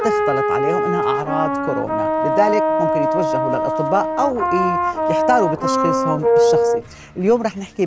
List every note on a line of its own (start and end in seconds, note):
0.00 1.24 G#4
1.25 1.86 C#4
1.86 4.34 D#4
4.39 4.95 F4
4.95 5.57 D#4
5.60 6.20 C4
6.20 6.82 A#3